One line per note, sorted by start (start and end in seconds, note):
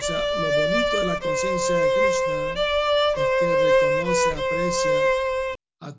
0.00 1.20 D5
1.20 2.55 C5
2.55 3.15 D5
3.15 4.04 C5
4.04 4.34 B4
4.36 5.55 C5